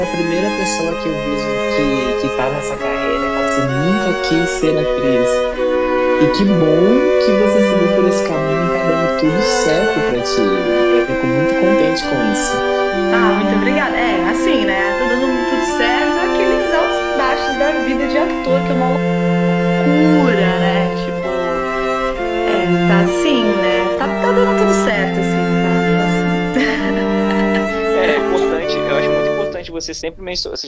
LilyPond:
<<
  \new Staff \with { instrumentName = "violin" } { \time 4/4 \tempo 4 = 65 gis''4 dis''2 e''4 | fis''4 dis''4 b'4 d''4~ | d''4 e''4 fis''4 g''4~ | g''1 |
a''2 g''4. f''8~ | f''2. e''4 | f''4 d''4 e''4 f''4~ | f''4 e''2 d''4 | }
  \new Staff \with { instrumentName = "violin" } { \time 4/4 c''2. cis''4~ | cis''4 b'4 fis'4 b'4~ | b'4 c''2 d''4 | c''4 d''2 c''4~ |
c''4 d''2 c''4~ | c''1~ | c''4 ais'2 a'4~ | a'4 ais'4 a'8 g'8 fis'4 | }
  \new Staff \with { instrumentName = "viola" } { \time 4/4 dis'4 gis'2. | fis'2 dis'4 fis'4 | g'2 a'4 g'8 f'8 | e'4 d'8 g'8 f'8 d'8 e'4 |
f'2. e'4 | a'2. g'4 | f'2 g'4 c'4 | d'2 cis'4 a4 | }
  \new Staff \with { instrumentName = "cello" } { \time 4/4 gis2. cis'4 | ais4 b2. | g4 c'4 b8 a8 b4 | c'4 b4 g4 c'4 |
f'8 e'8 d'8 c'8 ais4 c'4 | f2. c'4 | a8 f8 ais4 g4 f4~ | f8. a16 g4 a4 d4 | }
>>